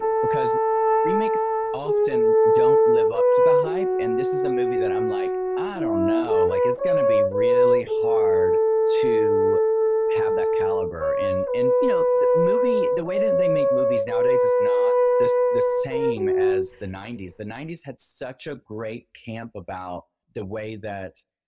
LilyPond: \new Staff \with { instrumentName = "horn" } { \time 4/4 \tempo 4 = 115 a'2.~ a'8 gis'8 | a'2 b'4 fis'4~ | fis'2. e'4 | a'8 b'8 cis''4 b'4 a'4~ |
a'1~ | a'4 cis''4 b'2~ | b'4 cis''2 b'4~ | b'2~ b'8 ais'8 fis'4 | }